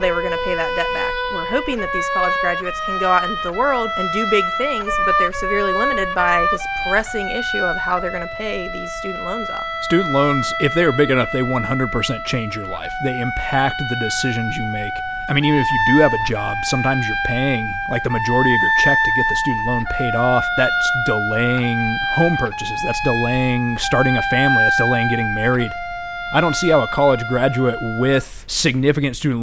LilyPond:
\new Staff \with { instrumentName = "oboe" } { \time 4/4 \tempo 4 = 68 b'2 cis''4 dis''4 | e''4. d''8 cis''4 d''8 g''8 | fis''4 e''2.~ | e''2~ e''8 fis''4.~ |
fis''4. a''4 g''4.~ | g''8 a''2 f''4.~ | f''8 g''4 gis''4. g''4~ | g''4 f''2. | }